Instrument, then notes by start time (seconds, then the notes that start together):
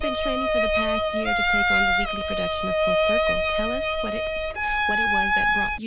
violin
0.00 D#5
1.24 F5
2.05 D#5
4.55 G#5